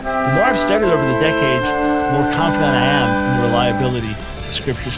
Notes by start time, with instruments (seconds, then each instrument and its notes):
0.00 clarinet C4, bassoon C4, oboe G4, flute E5
0.40 bassoon B3, clarinet D4
0.80 bassoon A3, clarinet E4, oboe C5
1.57 bassoon D3, clarinet D4, flute F#5
2.34 bassoon G3, oboe B4, flute G5